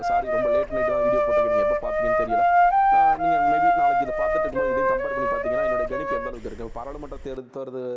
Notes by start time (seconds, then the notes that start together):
0.00 F5
0.24 D#5
0.42 D5
0.69 D#5
0.89 D5
1.81 D#5
2.27 F5
2.70 G5
3.17 F5
4.05 D#5
4.54 C5
4.98 C#5
5.43 D#5
5.89 C#5